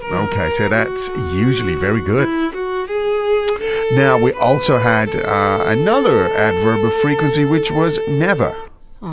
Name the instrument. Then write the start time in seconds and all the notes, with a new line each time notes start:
violin
0.00 A#4
0.73 F#4
2.17 E4
2.53 F#4
2.88 G#4
3.60 A4
4.33 B4
5.05 A4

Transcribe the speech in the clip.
Okay, so that's usually very good. Now, we also had uh, another adverb of frequency, which was never.